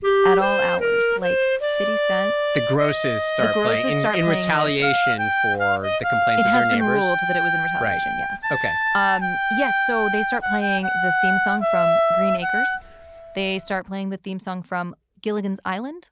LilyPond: \new Staff \with { instrumentName = "clarinet" } { \time 4/4 \tempo 4 = 150 g'4 c''4 ais'4 c''4 | d''2. dis''4~ | dis''1 | f''4 g''4 f''8 dis''8 f''4~ |
f''4 g''2.~ | g''4 a''2 g''4~ | g''2 fis''8 g''8 fis''4~ | fis''4 e''2 fis''4 | }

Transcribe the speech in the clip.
at all hours, like 50 Cent. The grosses start the grosses playing in, start in playing music. retaliation for the complaints It of has been ruled that it was in retaliation, right. yes. Okay. Um, yes, so they start playing the theme song from Green Acres. They start playing the theme song from Gilligan's Island.